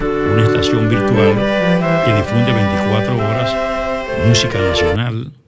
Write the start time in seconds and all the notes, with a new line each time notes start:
0.00 D3 D4 F#4 A4
0.89 G3 G4 B4
1.13 A4 C5
1.35 G4 B4 D5
1.59 F3
1.80 E3 C5 E5
2.03 D3
2.24 G3 B4 D5
3.16 C4 C5 E5
4.05 A3 C5
4.30 F4
4.51 A#3 A#4 D5
4.74 A4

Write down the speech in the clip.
una estación virtual que difunde 24 horas música nacional,